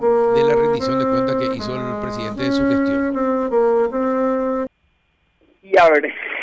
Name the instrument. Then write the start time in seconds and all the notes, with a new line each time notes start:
bassoon
0.00 A#3
0.78 C4
1.58 G#3
2.35 C#4
3.13 C4
3.50 A#3
3.90 C4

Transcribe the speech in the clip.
de la rendición de cuentas que hizo el presidente de su gestión? Y a ver,